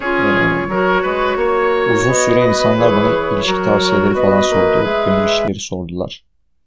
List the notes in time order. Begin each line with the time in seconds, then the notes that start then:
0.00 C#4 F4 G#4 C#5
0.69 F#3 F#4 A#4
1.02 G#3 B4
1.36 A#3 C#5
2.06 B3 D#5
2.40 B4
2.76 E3 G#4 C#5
3.44 F#3 F#4 A#4
4.13 B3 B4 D#5
4.49 A#3
4.81 G#3 G#4 E5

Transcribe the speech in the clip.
e, uzun süre insanlar bana ilişki tavsiyeleri falan sordu. Gönül işleri sordular.